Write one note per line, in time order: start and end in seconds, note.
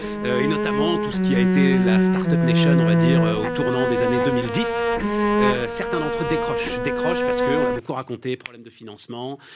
0.00 1.11 G#3
1.13 2.23 F#3
2.23 3.34 E3
3.34 4.44 B3
4.44 5.00 A#3
5.01 5.55 G#3
5.55 6.66 A#3
6.68 7.79 B3